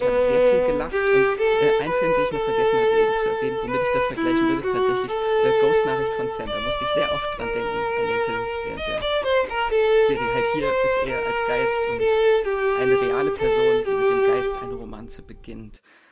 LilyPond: \new Staff \with { instrumentName = "violin" } { \time 4/4 \tempo 4 = 130 b2 g'4 a'4 | b'4 a'2. | b'4 e'4 fis'4 a'4~ | a'2 d''2 |
ais'2. dis''8 d''8 | c''8 ais'8 a'4 ais'4 c''4 | ais'2 a'4 g'4~ | g'4 a'4 g'2 | }